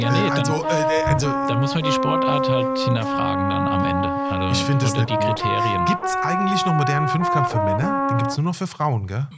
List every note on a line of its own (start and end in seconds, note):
0.00 0.60 C#4
0.63 1.21 D#4
1.21 1.80 C#4
1.80 2.99 C4
2.99 5.08 C#4
5.08 5.38 D#4
5.38 5.98 F4
6.02 7.20 F#4
7.20 7.50 F4
7.53 7.80 D#4
7.80 8.36 C#4